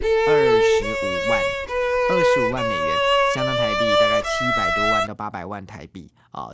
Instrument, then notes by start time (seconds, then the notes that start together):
violin
0.02 A4
0.81 C#5
1.68 B4
2.57 C#5
3.37 D5
4.23 E5